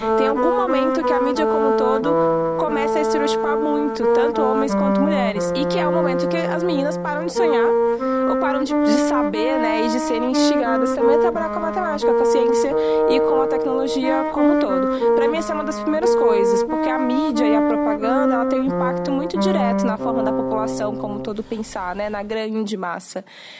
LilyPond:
\new Staff \with { instrumentName = "bassoon" } { \time 4/4 \tempo 4 = 90 a8 b8 c'8 b8 a4 e4 | a2 ais8 a8 g4 | f2. ais4 | c'4 d'4 dis'4. d'8 |
c'8 ais8 gis4 ais4 dis4~ | dis4 dis'8 d'8 c'8 ais8 gis4 | ais4 dis'4 d'4 c'4 | f4 g4 c2 | }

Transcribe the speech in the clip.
Tem algum momento que a mídia como um todo começa a estereotipar muito, tanto homens quanto mulheres. E que é o momento que as meninas param de sonhar ou param de, de, saber, né, e de serem instigadas também a trabalhar com a matemática, com a ciência e com a tecnologia como um todo. Para mim, essa é uma das primeiras coisas, porque a mídia e a propaganda, ela tem um impacto muito direto na forma da população como um todo pensar, né, na grande massa.